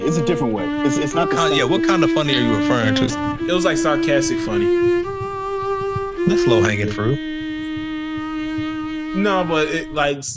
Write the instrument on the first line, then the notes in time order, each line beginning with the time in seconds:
viola
0.00 A#3
0.57 D4
1.12 G4
1.67 E4
2.25 D4
2.79 C4
3.08 D4
3.38 E4
4.50 F4
5.03 G4
6.17 F4
6.70 D#4